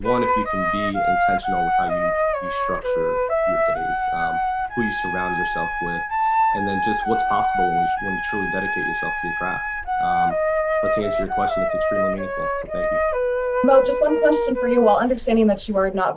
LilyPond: \new Staff \with { instrumentName = "flute" } { \time 4/4 \tempo 4 = 128 b'4 dis''4 f''4 fis''4 | dis''4 cis''4 b'4 e''4 | fis''2 gis''2~ | gis''4 a''4 gis''4 fis''4~ |
fis''4 gis''2.~ | gis''4 fis''4 dis''4. e''8 | fis''8 e''8 dis''4 cis''4 dis''4 | b'2 ais'4 b'4 | }